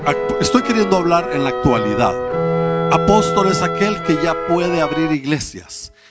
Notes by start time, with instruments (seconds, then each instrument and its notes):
0.00 double bass G#3, trombone B3, horn G#4, oboe E5
0.59 double bass A#3, trombone C#4, horn F#4
1.16 double bass B3, trombone B3, oboe D#5
1.73 double bass B2
2.30 double bass E3, horn G#4, oboe E5
4.00 double bass E4, trombone G#4, horn B4
4.59 double bass D#4, trombone F#4, oboe F#5